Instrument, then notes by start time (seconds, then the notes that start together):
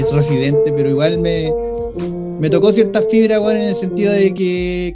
tuba
0.00 A#3
0.50 A3
1.43 A#3
1.95 F3
2.48 G3
2.94 A3
3.43 A#3
3.89 F3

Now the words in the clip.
es Residente, pero igual me, me tocó ciertas fibras, weón, en el sentido de que,